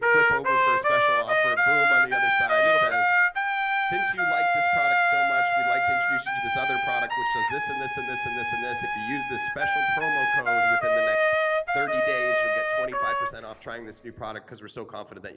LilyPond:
\new Staff \with { instrumentName = "trumpet" } { \time 4/4 \tempo 4 = 144 ais'4 c''4 d''4 dis''8. f''16~ | f''4 g''4 dis''4 f''4 | g''2 f''2~ | f''2. g''4~ |
g''4 ais''4 gis''2~ | gis''2. g''4 | gis''4 f''4 dis''2 | f''8 dis''2~ dis''8 cis''4 | }